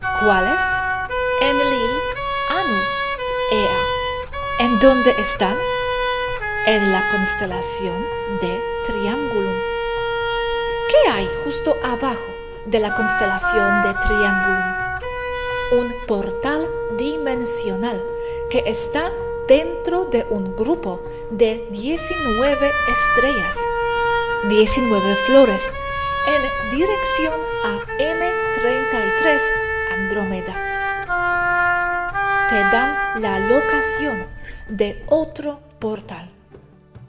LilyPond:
\new Staff \with { instrumentName = "oboe" } { \time 4/4 \tempo 4 = 56 fis'4 b'4 cis''4 b'4 | cis''4 b'4 gis'4 ais'4~ | ais'1 | fis'8 f'8 fis'4 b'4 ais'4~ |
ais'1~ | ais'8 dis''8 d''4 ais'4 c''4 | cis''4 c''8 ais'8 a'2~ | a'8 g'8 f'4 g'4 a'4 | }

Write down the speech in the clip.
¿Cuáles? Enlil, Anu, Ea. ¿En dónde están? En la constelación de Triangulum. ¿Qué hay justo abajo de la constelación de Triangulum, un portal dimensional que está dentro de un grupo de 19 estrellas, 19 flores, en dirección a M33 Andrómeda. Te dan la locación de otro portal.